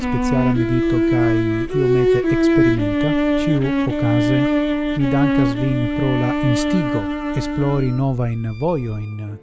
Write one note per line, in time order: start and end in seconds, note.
0.00 0.56 B3
0.56 1.67 E4
1.69 2.23 F#4
2.23 2.78 E4
2.78 3.61 D4
3.62 3.88 C#4
3.88 4.99 D4
4.99 5.55 C#4
5.55 8.05 D4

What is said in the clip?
speciala medito cae iomete experimenta, ciu ocase mi dankas vin pro la instigo esplori nova in voio in